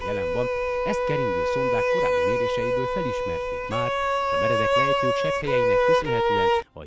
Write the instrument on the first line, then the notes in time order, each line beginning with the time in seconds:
violin
0.00 B4
3.70 C#5
5.46 B4
6.04 A#4